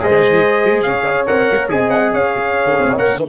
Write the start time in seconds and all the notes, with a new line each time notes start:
0.00 G#3 G#4 C5 D#5
0.82 C#4 C#5 F5
1.26 C4 A#4 F#5
1.50 A#3
1.69 C4 G#4 D#5 G#5
1.90 F#5
2.13 C#4 C#5 F5
2.77 C4
2.98 A#3 A#4 F#5